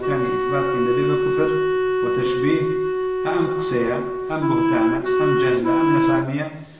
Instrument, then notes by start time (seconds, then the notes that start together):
clarinet
0.00 F#4
4.38 E4
5.01 F#4
5.61 E4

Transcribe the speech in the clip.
كان إثبات كن دبي بكفر وتشبيه أم قسية أم بهتانة أم جهلة أم نفامية